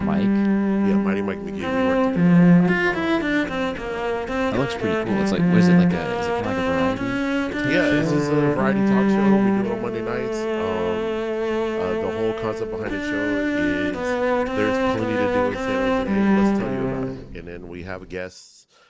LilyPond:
\new Staff \with { instrumentName = "cello" } { \time 4/4 \tempo 4 = 112 g2. c'4 | f4 f'8 e'8 d'8 c'8 ais4 | c'8 ais8 a8 g8 f4 ais4 | c'4 cis'4 d'4 d4 |
g2 a2~ | a1 | d'2 b4 c'4 | b4 c'4 g4 c4 | }